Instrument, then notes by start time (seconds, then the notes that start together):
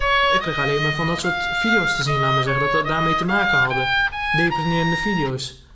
oboe
0.00 C#5
0.40 D#5
1.23 F5
2.06 D#5
2.46 C#5
2.84 D#5
3.28 F5
3.69 G5
4.12 G#5
4.50 A#5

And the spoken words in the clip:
Ik kreeg alleen maar van dat soort video's te zien, laat maar zeggen, dat dat daarmee te maken hadden. Deprimerende video's.